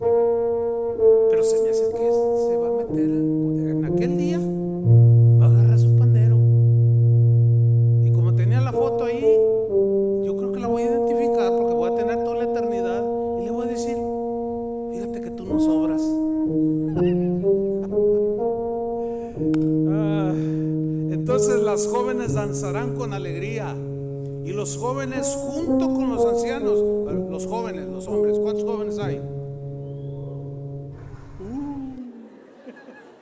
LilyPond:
\new Staff \with { instrumentName = "tuba" } { \time 4/4 \tempo 4 = 62 ais4 a4 ais4 dis4 | f4 ais,2.~ | ais,4 ais8 a8 g4 ais4~ | ais1 |
dis'4 dis8 f8 g8 gis8 ais4 | dis2 gis4 cis4~ | cis2 cis'8 c'8 ais8 gis8 | fis4 gis4 cis2 | }